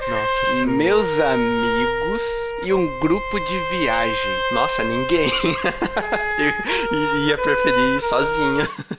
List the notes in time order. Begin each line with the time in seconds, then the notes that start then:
0.00 C5
0.66 A#4
2.68 C5
6.00 G#4
6.67 A#4
7.37 B4
8.01 A#4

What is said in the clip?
Nossa, sim. Meus amigos e um grupo de viagem. Nossa, ninguém. eu ia preferir ir sozinho.